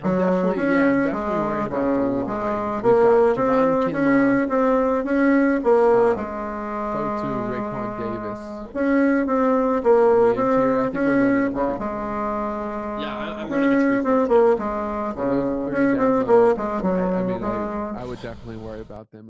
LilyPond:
\new Staff \with { instrumentName = "bassoon" } { \time 4/4 \tempo 4 = 107 fis4 cis'4 gis4 cis4 | gis4 ais4 c'4 cis'4 | c'4 cis'4 ais4 gis4~ | gis2.~ gis8 cis'8~ |
cis'8 c'4 ais4 c'4 cis'8~ | cis'8 cis8 gis2. | cis'4 c'8 ais8 gis4 cis4 | cis'8 c'8 ais8 gis8 fis4 gis4 | }